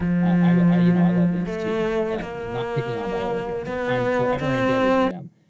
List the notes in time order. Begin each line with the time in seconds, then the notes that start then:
0.00 F3
1.46 A3
2.21 A#3
3.66 B3
4.39 C4